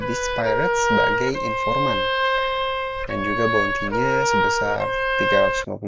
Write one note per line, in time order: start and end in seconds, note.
0.00 0.43 B4
0.44 1.31 A#4
1.33 3.07 C5
3.08 3.91 C#5
3.91 4.77 A#4
4.79 5.64 C5